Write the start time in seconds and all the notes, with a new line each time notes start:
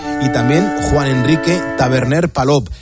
0.00 D4 A4 F#5
1.04 C#4 E4 E5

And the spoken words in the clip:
y también Juan Enrique Taberner Palop.